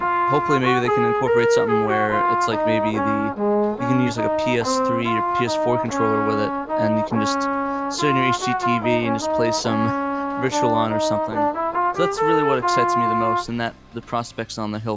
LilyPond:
\new Staff \with { instrumentName = "trombone" } { \time 4/4 \tempo 4 = 143 f'4. fis'8 gis'4 ais'4 | gis'8 fis'8 f'4 dis'4 cis'4 | gis4 cis'4 dis'4 c'4 | f'4 dis'4 cis'2 |
dis'4 cis'2 f'4 | fis'8 f'8 dis'8 cis'8 dis'4 cis'4~ | cis'4 d'4 dis'4 d'8 e'8 | f'8 g'8 a'4 f'2 | }